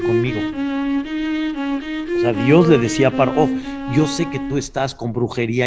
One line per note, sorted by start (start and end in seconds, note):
0.00 0.25 F4
0.27 0.52 D#4
0.53 1.04 C#4
1.04 1.54 D#4
1.54 1.80 C#4
1.81 2.06 D#4
2.07 2.33 F4
2.33 2.57 C#4
2.57 2.82 A#3
2.83 3.08 D#4
3.09 3.60 C4
3.63 4.65 C#4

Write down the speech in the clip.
conmigo. O sea, Dios le decía a oh, yo sé que tú estás con brujería